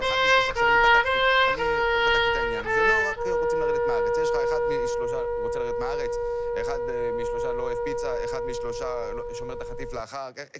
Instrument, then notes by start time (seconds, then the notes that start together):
oboe
0.00 C5
0.55 A#4
1.04 C5
1.57 A#4
2.64 A4
3.17 A#4